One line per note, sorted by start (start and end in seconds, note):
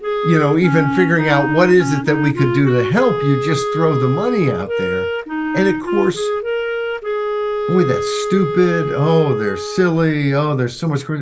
0.00 0.58 G#4
0.59 1.14 C#4
1.14 1.73 D#4
1.75 2.03 C#4
2.03 2.32 D#4
2.34 2.62 F4
2.62 2.92 F#4
2.92 4.66 G#4
4.66 5.24 A#4
5.26 5.83 D#4
5.83 6.12 F4
6.13 6.42 G#4
6.42 7.00 A#4
7.02 9.93 G#4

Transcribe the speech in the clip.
you know, even figuring out what is it that we could do to help, you just throw the money out there. And of course, boy, that's stupid. Oh, they're silly. Oh, there's so much.